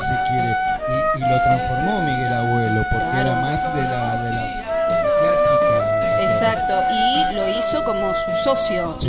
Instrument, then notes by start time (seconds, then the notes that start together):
flute
0.00 F#5
0.78 D#5
1.20 F5
1.55 F#5
4.65 E5
5.03 D5
5.79 E5
6.55 F#5
7.32 E5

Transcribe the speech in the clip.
se quiere, y, y lo transformó Miguel Abuelo, porque Claro. era más de la, de la, de la clásica. Exacto, y lo hizo como su socio, Sí.